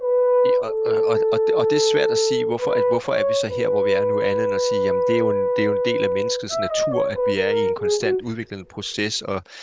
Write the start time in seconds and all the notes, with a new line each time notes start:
0.00 B4
0.66 A4
2.58 B4
3.04 C#5
3.48 B4
6.49 E5
6.70 D#5
6.91 C#5
7.15 B4
7.36 A#4
7.79 G#4
8.01 F#4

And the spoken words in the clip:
og, og, og, og det er svært at sige, hvorfor, at, hvorfor er vi så her, hvor vi er nu, andet end at sige, jamen det er, jo en, det er jo en del af menneskets natur, at vi er i en konstant udviklende proces, og